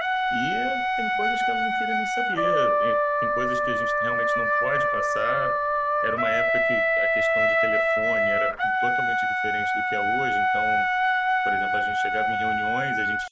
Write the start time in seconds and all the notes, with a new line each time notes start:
0.00 F#5
2.36 D5
6.17 E5
8.58 F#5